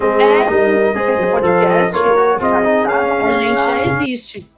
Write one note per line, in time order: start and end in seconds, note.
0.00 0.48 G#3
0.00 0.46 C4
0.00 0.48 G#4
0.00 1.41 D#5
0.46 0.93 G3
0.46 0.94 D#4
0.46 0.96 A#4
0.93 1.17 G#3
0.93 1.42 G#4
0.93 1.91 C5
1.17 1.41 F#3
1.42 1.90 F3
1.42 1.90 A4
1.42 1.68 F5
1.68 1.92 D#5
1.91 2.40 A#3
1.91 2.16 F4
1.91 2.39 A#4
1.91 2.41 C#5
2.17 2.40 F#4
2.39 2.84 C4
2.39 2.64 F4
2.39 4.06 G#4
2.39 2.88 D#5
2.64 2.88 D#4
2.84 3.80 C#4
2.84 4.06 C#4
2.84 4.06 F5
3.85 4.06 C#3